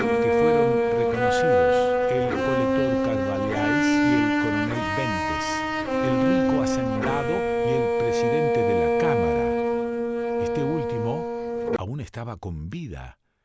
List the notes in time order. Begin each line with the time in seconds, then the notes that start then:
0.00 A#3
1.14 B3
2.34 C4
3.53 D4
4.72 D#4
5.85 C4
7.04 A#3